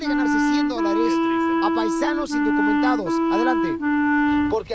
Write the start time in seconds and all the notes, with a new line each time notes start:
0.00 D4
0.74 E4
2.26 D4
3.02 E4
3.78 D4